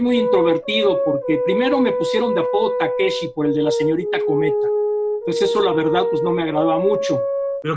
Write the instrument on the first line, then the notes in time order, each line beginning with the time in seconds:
horn
0.00 B4
0.62 C#5
1.21 B4
3.41 A#4
3.99 G#4
5.21 A#4
6.45 C#5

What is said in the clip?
muy introvertido porque primero me pusieron de apodo Takeshi por el de la señorita Cometa. Entonces eso la verdad pues no me agradaba mucho. ¿Pero